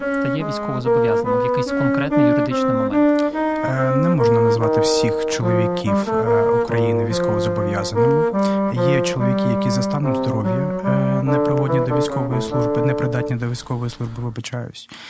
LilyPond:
\new Staff \with { instrumentName = "bassoon" } { \time 4/4 \tempo 4 = 144 cis'4 gis4 ais4 b4 | cis'4 d'4 c'4 d'4 | dis'4 c'4 ais4 dis4~ | dis4 f4 g8 a8 ais4 |
ais,4 f2 ais4 | g4 f4 g2 | c4 fis4 g4 d4 | e8 d8 cis8 a,8 d2 | }